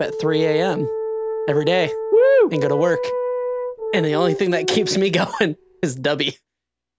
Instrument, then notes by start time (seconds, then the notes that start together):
horn
0.00 A4
2.49 B4
3.78 A4
4.09 G4
4.38 F#4